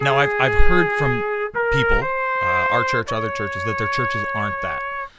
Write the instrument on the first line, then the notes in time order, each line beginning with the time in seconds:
trumpet
0.00 G#4
1.54 A#4
2.01 C5
3.07 C#5